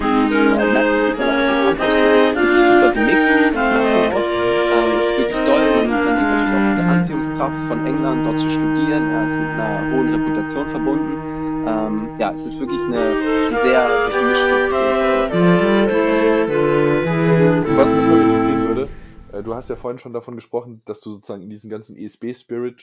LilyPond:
<<
  \new Staff \with { instrumentName = "clarinet" } { \time 4/4 \tempo 4 = 102 gis'8 ais'8 c''4 cis''4 dis''4 | f''4 g''4 f''8 dis''8 d''4~ | d''4 dis''4 f''2 | g''1~ |
g''1~ | g''2. f''4 | g''4 e''4 d''4 c''4 | b'2 a'2 | }
  \new Staff \with { instrumentName = "viola" } { \time 4/4 dis'4 gis'4. g'8 gis'4 | f'4 ais'4 c''4 ais'4~ | ais'4. a'8 ais'2~ | ais'1~ |
ais'1~ | ais'2~ ais'8 c''8 d''4~ | d''4 c''8 b'8 a'2~ | a'4 gis'4 e'2 | }
  \new Staff \with { instrumentName = "clarinet" } { \time 4/4 c'8 cis'8 dis'4 cis'4 dis'4 | ais4 dis'8 d'8 c'4 f'4~ | f'4 dis'4 d'2 | dis'1~ |
dis'1~ | dis'4. f'8 g'8 a'8 ais'8 gis'8 | g'2 f'4 e'4 | f'4 e'8 d'8 c'2 | }
  \new Staff \with { instrumentName = "cello" } { \time 4/4 gis2 ais4 c'4 | d'4 dis'4 a4 ais4~ | ais4 c'4 ais8 gis8 g8 f8 | dis1~ |
dis1~ | dis2 dis'4 ais4 | b4 c'4 f8 g8 a4 | d4 e4 a,2 | }
>>